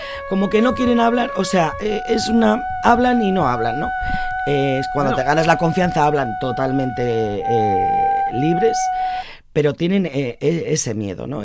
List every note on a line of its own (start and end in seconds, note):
0.00 1.83 C#5
1.83 7.37 F#5
7.38 8.29 G5
8.29 9.21 F#5